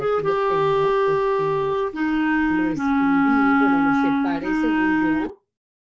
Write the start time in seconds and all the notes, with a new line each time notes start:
0.00 G#4
0.23 G4
1.92 D#4
2.75 C#4
4.41 D#4